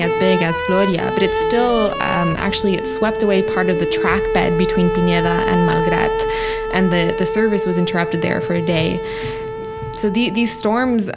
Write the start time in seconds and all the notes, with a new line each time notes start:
0.01 A4
0.46 B4
0.98 A4
1.68 D5
1.89 C#5
2.38 A4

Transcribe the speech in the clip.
as big as Gloria, but it still um, actually it swept away part of the track bed between Pineda and Malgrat, and the the service was interrupted there for a day. So the, these storms